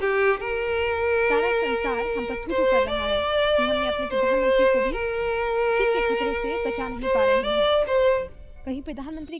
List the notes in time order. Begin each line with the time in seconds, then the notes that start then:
0.00 G4
0.40 A#4
2.49 C5
2.87 D5
4.10 C5
4.92 A#4
7.02 C5
7.43 D5
7.86 C5